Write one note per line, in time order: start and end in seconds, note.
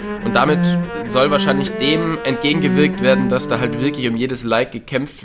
0.00 0.21 G#3
0.21 0.42 G3
0.45 0.84 F3
0.84 1.05 A#3
1.07 1.24 G#3
1.24 1.66 G3
1.68 2.09 A3
2.09 2.51 A#3
2.51 2.93 F#3
2.95 3.35 G3
3.35 4.19 D3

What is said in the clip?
Und damit soll wahrscheinlich dem entgegengewirkt werden, dass da halt wirklich um jedes Like gekämpft